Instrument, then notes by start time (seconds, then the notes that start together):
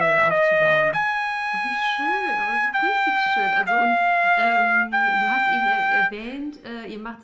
trumpet
0.00 E5
0.30 D#5
0.93 G#5
2.73 G5
3.66 F5
4.91 G5